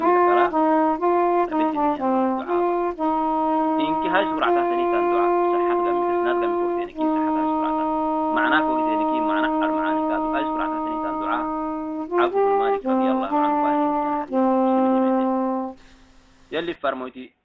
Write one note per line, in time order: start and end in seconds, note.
0.00 0.49 F4
0.49 0.97 D#4
0.97 1.47 F4
1.48 1.72 D#4
1.73 1.97 D4
1.97 2.44 C4
2.44 2.93 F4
2.94 4.41 D#4
4.41 6.87 F4
6.92 12.07 D#4
12.07 12.29 F4
12.29 12.78 G4
12.81 13.27 C4
13.27 14.25 D4
14.28 15.76 C4